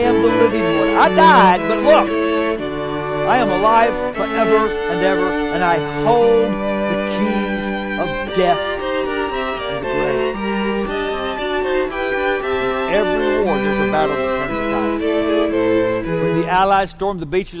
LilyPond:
<<
  \new Staff \with { instrumentName = "violin" } { \time 4/4 \tempo 4 = 116 a'8 b'8 cis''4 d''4 e''8 d''8 | cis''4 d''2. | e''4 fis''2. | d''2 g''2 |
ais''2. a''8 ais''8~ | ais''4 a''2 g''4 | a''2 g''4 e''4~ | e''4 d''4 c''4 b'4 | }
  \new Staff \with { instrumentName = "violin" } { \time 4/4 e'4 a'2 b'4 | a'4 fis'2. | a'1 | b'2.~ b'8 c''8 |
d''4 c''8 ais'8 e''8 d''8 c''4 | ais'4 dis''4 d''8 c''8 b'4 | e''4 d''8 c''8 b'4 c''4 | b'4 a'8 gis'8 a'4 gis'4 | }
  \new Staff \with { instrumentName = "viola" } { \time 4/4 cis'8 d'8 e'4 fis'4 e'4~ | e'4 d'2. | cis'4 d'2.~ | d'1 |
g'2. fis'4 | g'2 fis'4 g'4~ | g'4 fis'4 g'2 | e'1 | }
  \new Staff \with { instrumentName = "cello" } { \time 4/4 a,4 a8 gis8 fis4 gis4 | a4 d2 b4 | a4 d'2 d4 | g1 |
g'8 f'8 dis'8 d'8 c'8 ais8 a4 | g4 d'8 c'8 d'8 dis'8 e'8 d'8 | c'4 d'4 g4 c'4 | gis4 a4 a,4 e4 | }
>>